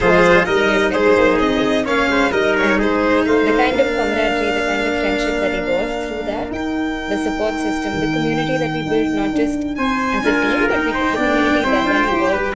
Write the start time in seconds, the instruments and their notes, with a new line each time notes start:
0.00 tuba F3, cello F4, trumpet G#4, violin C5
0.44 tuba G3, cello D#4, trumpet A#4, violin D#5
0.91 tuba G#3, trumpet G#4, violin C5
1.17 tuba A#3
1.38 tuba C4, violin D#5
1.84 tuba A#3, cello C#4, trumpet C#5, violin F5
2.08 tuba G#3, trumpet C5
2.31 tuba G3, cello D#4, trumpet A#4, violin D#5
2.57 violin C#5
2.78 tuba G#3, trumpet G#4, violin C5
3.25 tuba A3, trumpet C5, violin F5
3.70 tuba A#3, cello D4, trumpet A#4
6.51 tuba D#4, cello D#4, violin G5
7.93 tuba D#3
8.85 tuba D#4
9.32 tuba D4
9.75 tuba C4, trumpet C5, violin G#5
10.22 tuba D4, cello F4, trumpet A#4
10.69 tuba D#4, cello D#4, violin G5
10.93 trumpet C5
11.15 tuba B3, cello D4, trumpet D5
11.63 tuba C4, cello E4, trumpet C5
11.83 tuba D4, cello F4
12.07 tuba E4, cello G4
12.31 tuba G3, trumpet B4